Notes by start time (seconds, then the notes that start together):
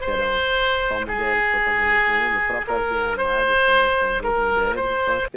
0.00 C5
1.08 G#4
2.67 A#4
3.17 C5
4.22 A#4
4.76 C5